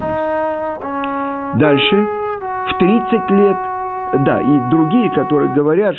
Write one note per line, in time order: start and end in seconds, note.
0.00 0.80 D#4
0.82 1.61 C#4
1.61 2.40 G#4
2.40 5.60 F#4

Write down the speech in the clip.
мысли. Дальше, в 30 лет– да, и другие, которые говорят,